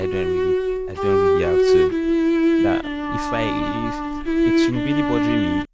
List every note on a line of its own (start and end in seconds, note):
0.00 0.91 F#4
0.96 1.42 G4
1.42 1.89 F#4
1.90 2.82 E4
2.82 4.24 D4
4.25 4.72 E4
4.73 5.65 D4